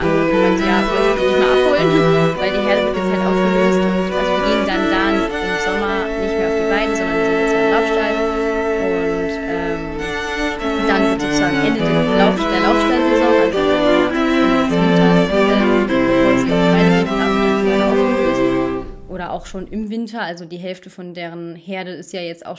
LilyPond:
<<
  \new Staff \with { instrumentName = "violin" } { \time 4/4 \tempo 4 = 102 b'4 e''4 dis''4 e''4 | d''4 cis''2 d''4 | e''4 fis''4 e''2~ | e''1~ |
e''4 fis''4 e''4 fis''4 | d''4 e''4 c''4 d''4 | e''4 d''2 c''4 | d''8 e''16 f''16 e''4 d''8 c''4. | }
  \new Staff \with { instrumentName = "violin" } { \time 4/4 g'8 a'8 b'2.~ | b'4 ais'2 b'4 | a'1~ | a'1~ |
a'1 | gis'8 a'8 b'4 a'4 g'8 f'8 | e'4 a'4 g'8 f'8 e'4 | a'4 g'2. | }
  \new Staff \with { instrumentName = "viola" } { \time 4/4 e'4. g'8 fis'4 g'4 | fis'1 | e'4 d'4 cis'2~ | cis'1~ |
cis'4 d'4 cis'4 d'8 cis'8 | b4 e'2 d'4 | c'2 b4 c'4~ | c'2 b4 e'4 | }
  \new Staff \with { instrumentName = "cello" } { \time 4/4 e8 fis8 g8 a8 b4 e4 | b4 fis2 b8 cis'8 | d'8 cis'8 d'4 a2~ | a1~ |
a4 d'4 a4 d4 | e8 fis8 gis4 a4 b4 | c'4 f4 g4 c4 | f4 g2 c4 | }
>>